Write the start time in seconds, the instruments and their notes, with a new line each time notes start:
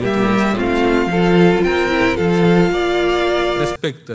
0.00 cello G3, viola A#3, violin G4 E5
0.55 cello A3, viola C4, violin F4 F5
1.06 cello F3, violin A4
1.12 viola F4
1.62 cello C4, violin A#4 G5
1.89 viola E4
2.15 cello F3, viola F4, violin A4 F5
2.70 cello A#3, violin D5